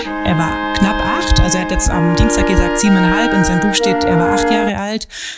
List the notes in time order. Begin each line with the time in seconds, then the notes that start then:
0.00 G#3 D#4 C5 G#5
1.89 D4 F4 A#4
2.83 D#4 G5
3.77 A#3 D4 F5
4.24 G#4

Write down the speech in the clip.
er war knapp acht, also er hat jetzt am Dienstag gesagt siebeneinhalb, in seinem Buch steht, er war acht Jahre alt.